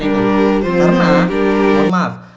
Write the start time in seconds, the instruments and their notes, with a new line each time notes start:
0.00 cello G3, violin D4 A#4, viola G4
0.62 cello F3, violin C4 C5, viola F4
0.98 viola D#4
1.27 cello G3, viola D4, violin G4 A#4